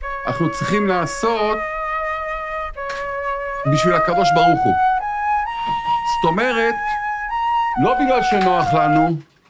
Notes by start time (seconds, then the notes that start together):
0.02 C#5
1.35 D#5
2.75 C#5
3.64 D#5
4.10 F5
4.54 F#5
5.00 G#5
5.45 A#5
6.39 G#5
7.29 A#5
7.74 F#5
8.64 F5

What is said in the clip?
אנחנו צריכים לעשות בשביל הקדוש ברוך הוא. זאת אומרת, לא בגלל שנוח לנו,